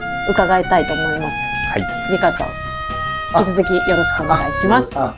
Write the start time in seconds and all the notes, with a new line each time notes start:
0.00 F5
0.62 F#5
1.20 G#5
1.80 F5
2.40 D#5
3.62 F5
4.21 C#5